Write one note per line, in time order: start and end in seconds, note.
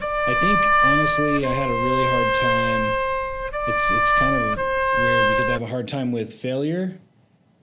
0.00 1.40 D5
1.42 3.51 C5
3.52 4.56 D5
4.56 5.58 C5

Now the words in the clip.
I think, honestly, I had a really hard time. It's, it's kind of weird because I have a hard time with failure